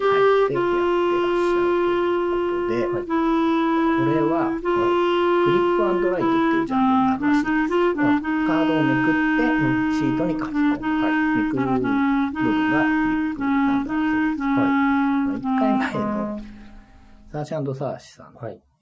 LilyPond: \new Staff \with { instrumentName = "clarinet" } { \time 4/4 \tempo 4 = 117 g'4 f'2.~ | f'2 e'2~ | e'4 f'2. | e'4 c'4 d'8 dis'8 f'8 d'8 |
dis'1~ | dis'8 d'8 dis'4. cis'16 c'16 cis'4 | dis'2 cis'4 dis'4 | cis'2 c'4 gis4 | }